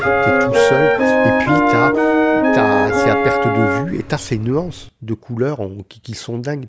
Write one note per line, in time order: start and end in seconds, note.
0.00 0.27 C#4
0.00 0.50 G#4
0.00 0.97 C#5
0.00 0.48 F5
0.27 0.51 C4
0.52 0.97 A#3
0.52 0.98 A#4
0.52 0.99 G5
0.97 1.45 C4
0.97 1.45 D#4
0.97 1.46 C5
0.97 1.47 G#5
1.45 1.92 D4
1.45 1.93 F4
1.45 2.44 A#4
1.45 1.95 F5
1.92 2.40 D#4
1.92 2.90 D#4
1.92 2.43 F#5
2.40 2.88 C4
2.40 3.88 G#4
2.40 2.89 G#5
2.89 3.87 C#4
2.89 3.89 C#4
2.89 3.85 F5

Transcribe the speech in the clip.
t'es tout seul, et puis t'as c'est à perte de vue et t'as ces nuances de couleurs qui, sont dingues.